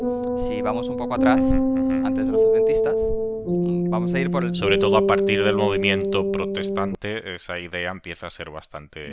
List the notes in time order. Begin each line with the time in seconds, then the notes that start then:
0.00 B3
1.16 C4
2.30 A3
3.45 F3
4.61 G3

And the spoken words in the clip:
Si vamos un poco atrás, antes de los adventistas, mm, vamos a ir por el... Sobre todo a partir del movimiento protestante, esa idea empieza a ser bastante...